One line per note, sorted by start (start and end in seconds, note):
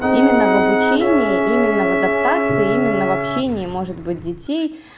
0.00 1.00 C4
0.00 0.99 D#4
0.00 3.44 G#4
0.00 0.98 F#5
0.99 3.45 C#4
0.99 2.48 C#4
0.99 3.46 E5
2.49 3.47 C#3